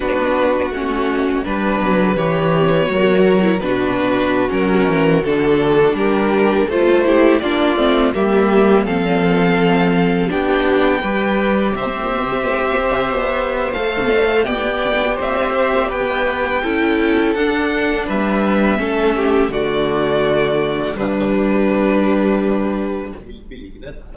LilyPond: <<
  \new Staff \with { instrumentName = "violin" } { \time 4/4 \tempo 4 = 83 b'4 fis'4 b'4 cis''4~ | cis''4 b'4~ b'16 ais'4 a'8.~ | a'16 ais'4 c''4 d''4 e''8.~ | e''16 f''2 g''4.~ g''16~ |
g''16 e''2~ e''8. f''4 | g''4 e''4 g''2 | fis''4 e''2 d''4~ | d''4 b'2. | }
  \new Staff \with { instrumentName = "violin" } { \time 4/4 fis'2 b'2 | ais'4 fis'2.~ | fis'16 g'4 a'8 g'8 f'4 g'8.~ | g'16 a'2 g'4 b'8.~ |
b'16 c''2.~ c''8. | d''4 c''4 b'4 a'4~ | a'4 b'4 a'8 g'8 fis'4~ | fis'4 d'2. | }
  \new Staff \with { instrumentName = "viola" } { \time 4/4 d'4 cis'4 d'4 g'4 | fis'8. e'16 d'4~ d'16 cis'4 d'8.~ | d'4~ d'16 f'8 e'8 d'8 c'8 ais8.~ | ais16 c'2 d'4 g'8.~ |
g'2. a'4 | g'2. e'4 | d'2 cis'4 a4~ | a4 g2. | }
  \new Staff \with { instrumentName = "cello" } { \time 4/4 b4 a4 g8 fis8 e4 | fis4 b,4~ b,16 fis8 e8 d8.~ | d16 g4 a4 ais8 a8 g8.~ | g16 f2 b4 g8.~ |
g16 c'2 b8. a4 | b4 c'4 b4 cis'4 | d'4 g4 a4 d4~ | d4 g2. | }
>>